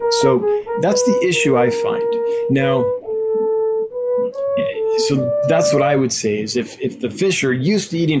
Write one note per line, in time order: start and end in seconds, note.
0.00 0.40 A#4
0.40 0.61 G#4
0.66 0.87 A#4
0.88 1.31 B4
1.31 2.57 A#4
2.57 3.00 B4
3.04 3.90 A4
3.91 4.31 B4
4.31 4.73 C#5
4.73 5.15 A4
5.15 6.01 D5